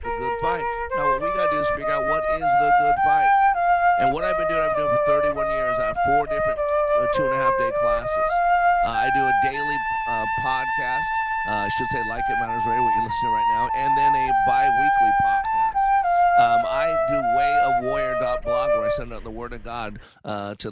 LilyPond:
\new Staff \with { instrumentName = "flute" } { \time 4/4 \tempo 4 = 101 ais'4. c''8 d''4 dis''4 | f''4 g''4 f''4 dis''4 | d''4 dis''4 f''8 dis''8 d''4 | c''4 d''8 dis''8 f''4 g''4 |
a''1~ | a''8 g''8 a''4 ais''4 a''4 | g''2 a''8 g''8 f''4 | e''4 f''4 dis''4 d''4 | }